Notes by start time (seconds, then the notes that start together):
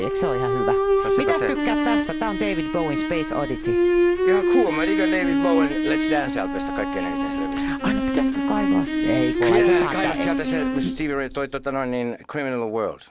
0.00 G4
1.55 D4
2.05 D#4
3.64 F4
4.16 F#4
4.40 F4
4.67 D#4
5.19 C#4
5.69 D#4
6.23 C#4
7.79 C4
8.33 C#4
8.86 D#4
9.34 F4
9.89 D#4
10.14 C#4
10.42 C4